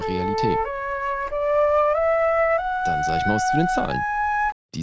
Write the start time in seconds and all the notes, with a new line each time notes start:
0.00 A4
0.65 C#5
1.30 D5
1.94 E5
2.57 F#5
3.87 G#5